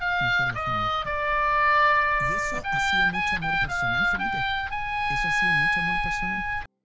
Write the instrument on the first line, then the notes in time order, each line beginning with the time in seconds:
oboe
0.00 F5
0.54 D#5
1.05 D5
2.63 G5
3.13 G#5
3.41 G5
3.68 F5
4.18 G5
4.70 G#5